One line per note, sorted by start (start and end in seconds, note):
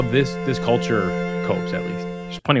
0.00 2.39 F3
0.00 2.39 A4
0.00 2.39 C5
0.00 2.39 F5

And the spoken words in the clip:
this this culture copes at least. There's plenty